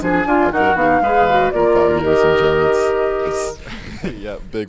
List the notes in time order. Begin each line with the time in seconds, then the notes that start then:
0.00 F3 D4 G#4 G#5
0.24 D4 F4
0.52 D#4 F#4 A#4 F#5
0.75 B3 D#4 F5
1.01 G#3 G#4 B4
1.29 F#4
1.51 A#3 F4 A#4 D5
2.03 D#3 G4 D#5